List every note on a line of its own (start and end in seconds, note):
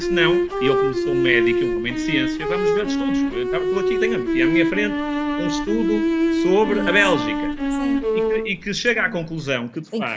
0.00 0.47 F4
0.50 0.92 G4
0.92 1.87 F4
1.90 2.37 D#4
2.41 2.82 G#4
2.82 3.30 C#4
3.31 4.26 F#4
4.26 4.73 E4
4.73 5.66 D4
5.66 6.61 E4
6.61 7.56 D4
7.57 8.02 C#4
8.02 8.49 A3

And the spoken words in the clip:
Se não, e eu como sou médico e um homem de ciência, vamos ver estudos. Eu estou aqui, tenho aqui à minha frente um estudo sobre Isso. a Bélgica. Sim. E que, e que, chega à conclusão que, de Tem facto...